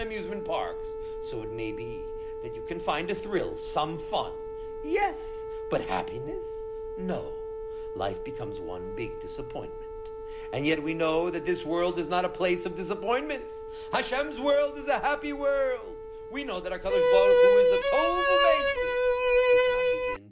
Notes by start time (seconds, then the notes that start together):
0.01 A4
16.89 B4
17.81 C#5
18.75 B4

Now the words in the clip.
amusement parks, so it may be that you can find a thrill, some fun. Yes, but happiness? No. Life becomes one big disappointment. And yet we know that this world is not a place of disappointments. Hashem's world is a happy world. We know that our Kadosh Baruch Hu is a Tov Umesiv. We cannot begin